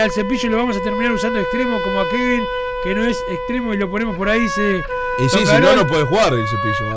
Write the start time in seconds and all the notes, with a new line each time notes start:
0.00 B4
4.20 C#5
4.88 B4
6.26 C#5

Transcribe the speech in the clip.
al cepillo lo vamos a terminar usando de extremo, como a Kevin, que no es extremo y lo ponemos por ahí. Se Y sí, si no, no puede jugar el cepillo, va